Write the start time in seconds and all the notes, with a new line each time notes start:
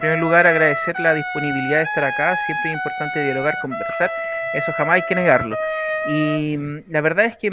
0.00 E5
0.94 F#5
1.83 G#5
2.73 F#5
3.70 E5
5.50 D#5